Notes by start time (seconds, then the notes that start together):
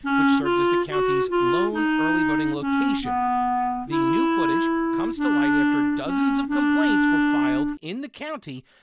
0.03 C#4
0.42 F4
0.88 F#4
1.28 F4
1.71 D#4
2.58 C#4
3.01 B3
3.88 E4
5.16 D4
6.04 C#4
6.47 D4